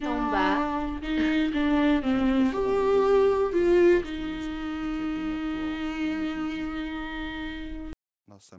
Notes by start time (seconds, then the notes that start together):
0.00 D4
1.02 D#4
1.53 D4
2.02 C4
2.52 G4
3.52 F4
4.04 D#4